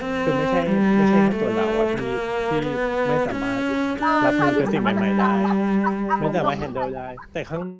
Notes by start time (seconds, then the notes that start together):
0.00 C4
0.66 G3
1.31 A3
1.98 A#3
2.63 B3
3.31 C#4
3.98 D4
4.62 G3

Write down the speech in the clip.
คือไม่ใช่ไม่ใช่แค่ตัวเราอะที่ที่ไม่สามารถเออรับใช่มือกับที่สิ่งนใหม่ ๆ ได้ ไม่สามารถ handle ได้ แต่ข้าง